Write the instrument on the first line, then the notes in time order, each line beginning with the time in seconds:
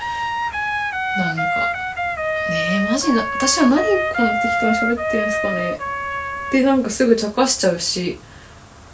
trumpet
0.00 A#5
0.52 G#5
0.92 F#5
1.36 F5
1.74 F#5
1.96 F5
2.16 D#5
3.01 C#5
3.73 D#5
4.14 F5
4.97 D#5
5.78 C#5